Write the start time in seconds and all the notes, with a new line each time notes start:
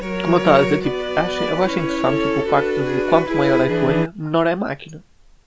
0.00 F#3 F#4 A#4 C#5
0.81 B3 B4 D5
1.63 C#4 E4 C#5
2.03 A4
2.43 D4 F#4 B4
2.85 G#4
3.05 F#4
3.25 E4 G#4
3.67 E3 D4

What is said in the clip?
como eu estava a dizer, tipo, acho, eu acho interessante tipo, o facto de quanto maior é a folha, menor é a máquina.